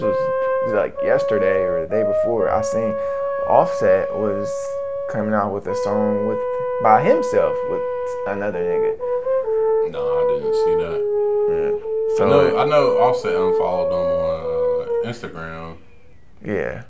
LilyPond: \new Staff \with { instrumentName = "horn" } { \time 4/4 \tempo 4 = 127 c''2 cis''2 | dis''4 cis''2.~ | cis''1 | b'1~ |
b'2 a'4 b'8 c''8 | a'4 b'4 a'4 gis'4~ | gis'4 a'2 b'4 | a'4 cis''4. b'4 ais'8 | }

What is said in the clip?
was like yesterday or the day before, I seen Offset was coming out with a song with, by himself with another nigga. No, I didn't see that. Yeah. I So, know, I know Offset unfollowed them on uh, Instagram, yeah.